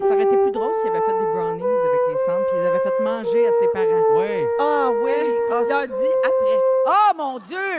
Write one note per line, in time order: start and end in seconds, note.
0.00 0.54 G4
0.54 1.60 A4
1.60 2.12 B4
2.12 3.19 C5
3.22 3.75 A#4
3.75 4.26 A4
4.26 5.87 A#4
5.89 6.93 C5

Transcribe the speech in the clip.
Ça aurait été plus drôle s'il avait fait des brownies avec les cendres, puis ils avaient fait manger à ses parents. Ouais. Ah oui! Ah, Il a dit après. oh, mon Dieu!